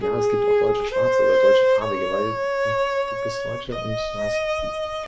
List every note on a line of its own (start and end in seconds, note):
0.00 0.91 G#4
0.91 1.81 C5
1.81 3.66 C#5
3.71 5.06 D#5